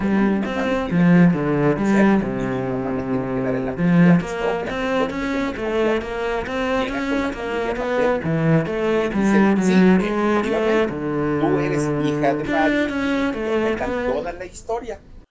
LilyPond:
\new Staff \with { instrumentName = "cello" } { \time 4/4 \tempo 4 = 135 g4 c'4 f4 d4 | g4 c2.~ | c8 f4 ais4 c'4 cis'8~ | cis'8 a4 ais4 c'4 cis'8~ |
cis'8 ais4 b4 e4 a8~ | a8 g4 fis4 gis4 a8~ | a8 d2.~ d8 | d'4 cis'4 a4 b4 | }